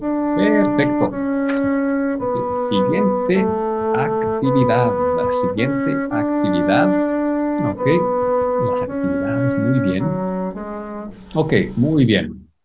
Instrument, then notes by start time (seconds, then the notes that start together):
bassoon
0.00 D4
1.10 C#4
2.18 B3
3.34 A3
4.42 B3
5.56 C#4
6.09 D4
7.76 B3
8.86 C#4
9.98 F#3
10.54 G#3